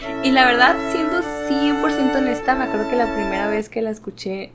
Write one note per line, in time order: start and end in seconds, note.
0.00 1.20 C#4
0.00 1.23 E4
0.00 3.61 A4
0.00 1.21 E5
1.22 2.42 D4
1.22 2.41 D4
1.22 2.42 F#5
2.41 3.61 C#4
2.41 3.61 E4
2.41 3.61 A5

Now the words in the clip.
Y la verdad, siendo 100% honesta, me acuerdo que la primera vez que la escuché